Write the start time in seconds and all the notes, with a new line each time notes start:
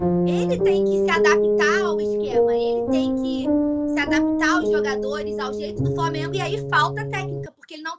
0.00 F3
0.58 G3
1.13 G#3
2.32 A#3
2.86 C4
3.44 D4
4.06 D#4
4.60 G#3
5.78 C#3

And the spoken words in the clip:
ele tem que se adaptar ao esquema, ele tem que se adaptar aos jogadores, ao jeito do Flamengo, e aí falta técnica, porque ele não